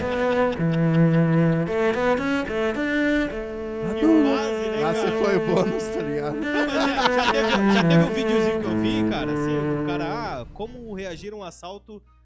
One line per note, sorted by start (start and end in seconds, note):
0.00 0.55 B3
0.58 1.67 E3
1.67 1.94 A3
1.94 2.17 B3
2.17 2.45 C#4
2.48 2.74 A3
2.74 3.29 D4
3.30 6.42 A3
6.42 6.69 D4
6.69 6.96 C#4
6.97 7.24 B3
7.27 7.53 A3
7.53 7.80 G3
7.80 8.07 E3
8.07 8.62 A3
8.63 9.14 A2
9.14 10.23 D3